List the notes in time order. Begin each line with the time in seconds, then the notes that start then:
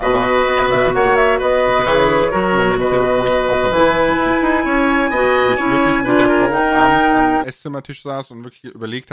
0.00 B2 F#4 B4 D#5
0.47 B3
0.69 E5
0.93 A#3 C#5 F#5
1.16 E5
1.38 B3 B4 D#5
1.85 E3 G#4 C#5
2.30 F#3 F#4 A#4
2.77 B2 B4 D#5
3.70 E3 E4 G#5
4.16 E4
4.41 D#4
4.64 C#4 C#5
5.10 B3 F#4 D#5
5.56 C#4 E4 C#5
6.04 D4 F4 B4
6.28 A#4
6.50 D#4 G5